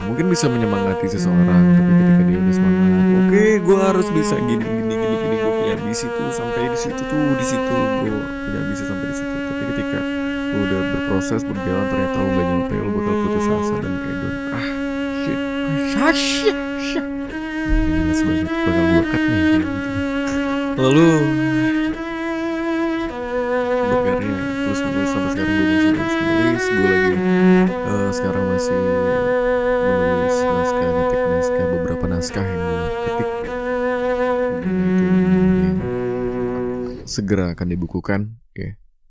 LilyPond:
\new Staff \with { instrumentName = "cello" } { \time 4/4 \tempo 4 = 52 ais4 f4 fis4 gis4 | a4 ais4 c'4 cis'4~ | cis'2 c'4 gis4 | cis'2. dis'4 |
e'8 dis'8 cis'4 dis'4 e'4 | b4 cis'4 dis'8 e'8 fis'8 fis8 | b1 | ais4 b4 fis4 b,4 | }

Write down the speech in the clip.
Mungkin bisa menyemangati seseorang, tapi ketika dia udah semangat, oke, okay, gue harus bisa gini, gini, gini, gini. Gue punya ambisi tuh sampai di situ tuh, di situ gue punya ambisi sampai di situ. Tapi ketika udah berproses berjalan, ternyata lu nggak nyampe, lu bakal putus asa dan kayak down. Ah, shit, ah, shit, shit. Gak jelas banget, bakal gue cut nih kayak gitu. Lalu berkarya tulis menulis sampai sekarang gue masih nulis menulis gue lagi uh, sekarang masih menulis naskah ngetik naskah beberapa naskah yang gue ketik. Di mana itu yang segera akan dibukukan ya.